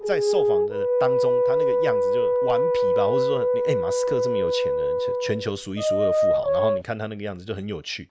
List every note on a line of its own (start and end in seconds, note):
0.00 0.69 G#4
0.69 5.69 B4
5.76 6.43 D#5
6.43 6.79 C#5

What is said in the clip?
在受访的当中，他那个样子就顽皮吧，或者说你哎，马斯克这么有钱的人，全球数一数二的富。豪，然后你看他那个样子就很有趣。